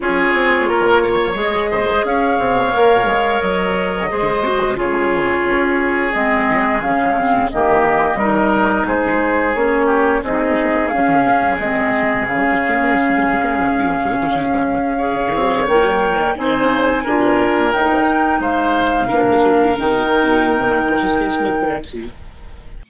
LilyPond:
<<
  \new Staff \with { instrumentName = "flute" } { \time 4/4 \tempo 4 = 88 cis''2 dis''4 f''4~ | f''4 dis''2 cis''4~ | cis''4 dis''4 f''4 dis''4~ | dis''4 c''4 cis''4 dis''4 |
f''4 dis''4 f''2~ | f''2. g''4 | gis''2 g''4 f''4~ | f''4 g''2. | }
  \new Staff \with { instrumentName = "oboe" } { \time 4/4 gis'4 ais'8 cis''4 c''8 cis''4~ | cis''2 c''4 gis'4~ | gis'2. g'4 | ais'4 gis'4. g'8 gis'4~ |
gis'1~ | gis'2 cis''2 | c''4 ais'2 c''4 | ais'1 | }
  \new Staff \with { instrumentName = "clarinet" } { \time 4/4 f'2 gis'2 | ais'2 gis'8 fis'8 f'4~ | f'4 c'4 cis'8 c'8 ais4 | dis'2 cis'4 dis'4 |
cis'4 c'4 cis'2~ | cis'2 gis'4 ais'4 | dis'4 f'4 dis'2 | d'4 dis'2. | }
  \new Staff \with { instrumentName = "bassoon" } { \time 4/4 cis'8 c'8 ais4 gis4 cis'8 c'8 | ais8 gis8 fis4 gis4 cis4 | cis'4 gis4 cis4 dis4 | g4 gis4 ais4 c'4 |
cis'4 gis4 cis2~ | cis4 cis'4. c'8 ais4 | c'4 d'4 dis'4 gis4 | ais4 dis2. | }
>>